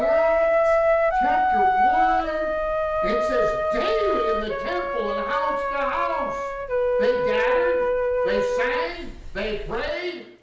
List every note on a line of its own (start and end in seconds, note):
0.00 1.10 E5
1.10 2.21 F#5
2.23 4.45 D#5
4.48 6.68 C#5
6.68 8.90 B4